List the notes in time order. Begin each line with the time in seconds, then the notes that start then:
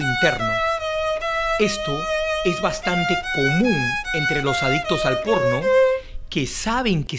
0.00 F#5
0.39 E5
0.79 D#5
1.21 E5
1.61 D#5
2.82 F5
3.23 F#5
3.64 G#5
4.04 F#5
4.45 F5
4.84 D#5
5.26 C#5
5.61 C5